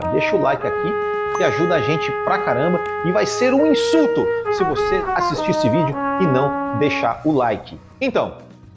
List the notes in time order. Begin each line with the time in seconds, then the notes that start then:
0.00 D#4
0.60 G#4
3.57 A#4
4.44 G#4
4.59 F#4
4.74 G#4
5.06 F#4
5.18 F4
5.36 D#4
5.92 C#4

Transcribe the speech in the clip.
Deixa o like aqui que ajuda a gente pra caramba e vai ser um insulto se você assistir esse vídeo e não deixar o like. Então,